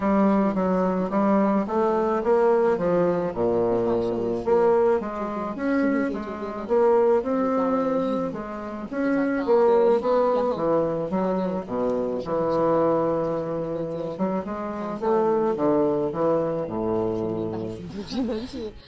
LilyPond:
\new Staff \with { instrumentName = "bassoon" } { \time 4/4 \tempo 4 = 108 g4 fis4 g4 a4 | ais4 f4 ais,2 | ais4 gis4 cis'4 gis4 | ais4 c'2 gis4 |
cis'4 ais4 b4 e4 | fis4 b,4 e2~ | e4. fis8 gis4 a4 | d4 e4 a,2 | }